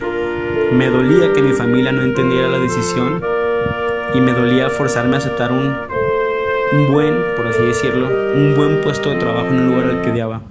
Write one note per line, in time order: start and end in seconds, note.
0.00 0.53 A#3
0.00 2.13 D4
0.00 1.04 F4
0.00 2.12 A#4
0.53 1.06 A3
1.04 2.15 G3
1.04 1.58 G4
1.62 2.67 A#4
2.13 3.20 F3
2.13 8.03 F4
2.13 3.21 C5
2.67 3.20 A4
3.20 5.88 A#3
3.20 5.87 A#4
3.20 5.89 D5
5.89 6.94 A3
5.89 6.92 C5
5.89 6.96 C5
6.92 7.48 A#3
6.92 9.10 A#4
6.92 8.00 D5
7.50 8.03 A3
8.04 9.10 G3
8.04 9.11 G4
8.04 10.17 D#5
9.10 10.17 F3
9.10 10.17 C4
9.10 10.17 A4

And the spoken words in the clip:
Me dolía que mi familia no entendiera la decisión y me dolía forzarme a aceptar un, buen, por así decirlo, un buen puesto de trabajo en un lugar al que odiaba.